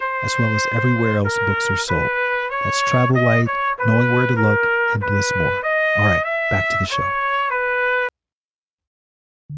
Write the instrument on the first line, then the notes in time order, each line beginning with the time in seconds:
trumpet
0.00 C5
1.23 A#4
1.88 B4
2.50 C#5
3.14 D#5
3.46 C#5
3.78 B4
4.36 A#4
5.01 B4
5.62 D#5
6.24 E5
6.90 C#5
7.50 B4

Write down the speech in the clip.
as well as everywhere else books are sold. That's Travel Light, Knowing Where to Look, and Bliss More. All right, back to the show.